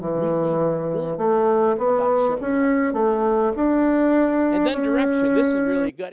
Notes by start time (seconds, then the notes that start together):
0.00 E3
1.17 A3
1.77 B3
2.40 C#4
2.93 A3
3.56 D4
4.72 C#4